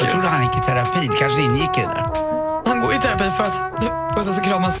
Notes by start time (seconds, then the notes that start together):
0.00 F#4
1.07 G#4
1.58 F#4
1.85 E4
2.10 D#4
2.66 F#4
3.72 E4
4.26 F#4